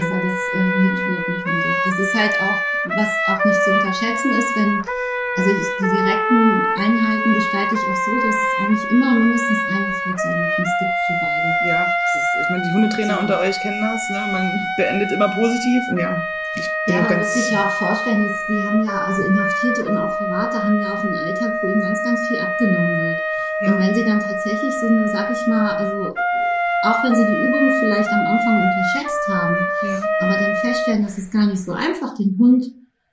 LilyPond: \new Staff \with { instrumentName = "trumpet" } { \time 4/4 \tempo 4 = 62 b'4. cis''8 d''4 e''8 d''8 | cis''4 b'4 a'4 cis''4 | c''4 cis''4. dis''8 f''4~ | f''4 fis''2.~ |
fis''8 dis''2. d''8~ | d''8 dis''2.~ dis''8~ | dis''2. f''4 | dis''4 f''4 d''4 dis''4 | }